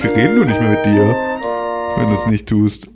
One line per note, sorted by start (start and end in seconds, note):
0.00 0.47 A#3
0.00 0.45 D4
0.00 0.46 F4
0.00 0.46 F5
0.45 0.91 D#4
0.45 1.42 D#4
0.45 0.92 A#4
0.45 0.92 G5
0.92 1.40 C4
0.92 1.40 C5
0.92 1.37 A5
1.37 2.30 A#3
1.37 2.30 F4
1.37 2.30 D5
1.37 2.30 A#5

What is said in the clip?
Wir reden nur nicht mehr mit dir, wenn du es nicht tust.